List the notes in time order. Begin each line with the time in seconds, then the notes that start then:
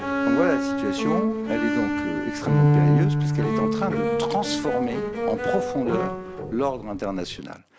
0.00 C#4
0.98 A3
1.46 D4
2.46 D3
3.42 A3
3.94 A#3
4.43 D4
4.64 B3
4.93 G#3
5.14 A#3
5.37 B3
5.89 F#3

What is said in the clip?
Donc voilà la situation, elle est donc euh, extrêmement périlleuse parce qu'elle est en train de transformer en profondeur l'ordre international.